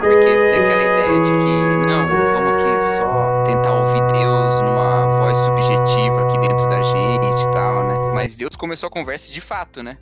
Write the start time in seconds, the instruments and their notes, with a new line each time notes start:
0.00 tuba G#3, trombone G#4, horn B4, trumpet D#5
0.54 tuba F#3
1.06 tuba E3, trumpet C#5
2.08 tuba F#3, trombone F#4, horn A#4
3.08 tuba B2, horn B4, trumpet D#5